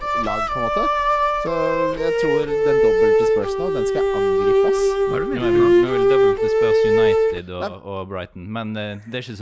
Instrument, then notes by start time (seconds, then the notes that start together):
viola
0.00 D5
0.26 E5
0.48 D5
1.47 C5
1.97 A#4
2.47 A4
3.42 G4
5.41 F4
5.87 G4
6.37 A4